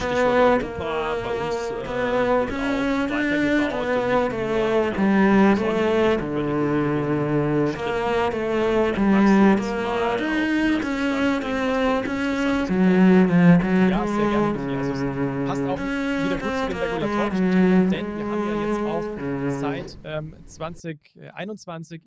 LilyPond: \new Staff \with { instrumentName = "cello" } { \time 4/4 \tempo 4 = 97 b4 ais2 b4 | cis'4 d'4 b4 a4 | g4 a4 d2~ | d8 ais4 a4 g4 ais8~ |
ais8 dis'4 cis'4 c'4 cis'8~ | cis'8 fis4 f8 fis8 gis4 cis8~ | cis4. cis'4 c'8 ais8 gis8 | fis4 gis2 cis4 | }